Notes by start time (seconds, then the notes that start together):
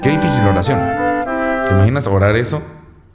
0.00 G3 D4 B4 G5
0.63 A3 C4 A4 F5
0.93 B3 D4
1.24 C4 E4 G4 E5
1.59 G4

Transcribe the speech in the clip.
Qué difícil oración. ¿Te imaginas orar eso?